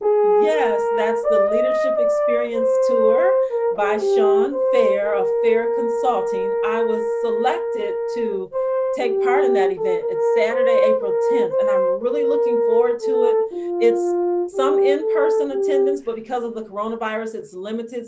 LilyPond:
\new Staff \with { instrumentName = "horn" } { \time 4/4 \tempo 4 = 120 gis'4 ais'4. d''8 dis''4 | d''4 c''2 ais'8 gis'8 | g'4 c''4 ais'2~ | ais'1~ |
ais'4 c''4 g'4. a'8 | ais'4 c''4 ais'4 c''4 | ais'2 a'4 f'4~ | f'4 g'4 a'4 g'4 | }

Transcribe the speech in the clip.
Yes, that's the Leadership Experience Tour by Sean Fair of Fair Consulting. I was selected to take part in that event. It's Saturday, April 10th, and I'm really looking forward to it. It's some in-person attendance, but because of the coronavirus, it's limited.